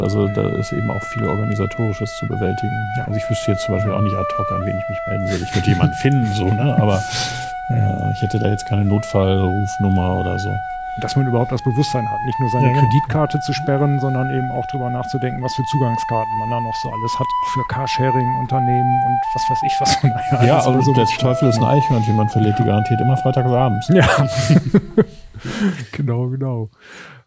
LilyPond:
\new Staff \with { instrumentName = "flute" } { \time 4/4 \tempo 4 = 78 e''2. fis''4 | e''4 d''4 e''4 fis''4~ | fis''2.~ fis''8 e''8 | fis''2. gis''4 |
a''4 fis''2. | a''2 b''4 a''4 | g''4 a''8 g''8 fis''4 a''8 e''8 | a''8 gis''8 fis''2 e''4 | }